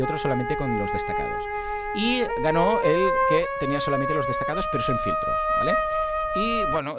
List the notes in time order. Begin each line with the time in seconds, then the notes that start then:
0.01 G#4
2.27 A#4
2.82 C5
3.40 C#5
4.51 D#5